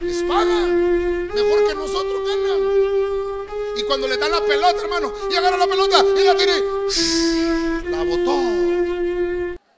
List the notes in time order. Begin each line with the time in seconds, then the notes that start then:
0.01 F4
1.29 G#4
1.73 G4
3.47 G#4
5.20 G4
6.96 E4
7.83 F4